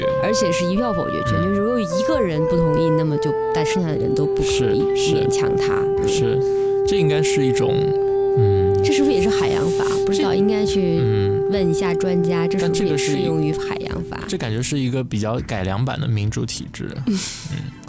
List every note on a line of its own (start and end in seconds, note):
0.00 0.75 C5
0.75 1.91 D5
1.91 2.29 C5
2.33 3.07 B4
3.07 3.84 A4
3.85 14.62 G4